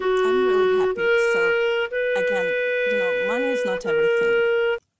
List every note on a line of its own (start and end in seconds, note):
0.00 0.95 F#4
0.95 1.90 A#4
1.90 3.81 B4
3.83 4.78 A#4